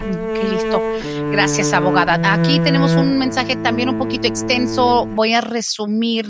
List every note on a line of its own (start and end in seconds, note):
0.00 1.01 A3
1.03 2.06 D3
2.08 3.10 E3
3.10 5.17 A2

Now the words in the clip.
Ok, listo. Gracias, abogada. Aquí tenemos un mensaje también un poquito extenso. Voy a resumir.